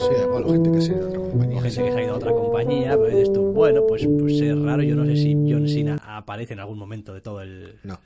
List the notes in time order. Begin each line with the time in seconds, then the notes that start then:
0.00 B3
0.45 E3
0.88 F#3
1.33 B2
1.77 B3
2.25 A#3
2.65 B3
2.88 A3
3.11 G3
3.54 A3
4.01 D3